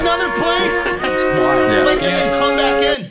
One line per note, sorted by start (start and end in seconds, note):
0.00 1.00 A#3
0.00 0.97 F4
0.00 0.97 A#4
0.00 0.98 C#5
0.98 1.97 D#4
0.98 1.96 F#4
0.98 1.97 C5
0.98 1.95 D#5
1.95 2.94 C#4
1.95 2.94 G#4
1.95 2.94 C#5
1.95 2.94 F5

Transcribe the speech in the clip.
another place, That's wild. Yeah. like and Yeah. then come back in.